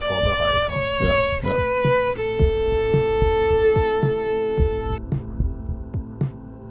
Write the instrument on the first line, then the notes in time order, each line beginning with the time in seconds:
violin
0.00 D5
0.69 C#5
1.44 B4
2.17 A4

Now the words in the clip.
Vorbereitung. Vorbereitung. Ja, ja.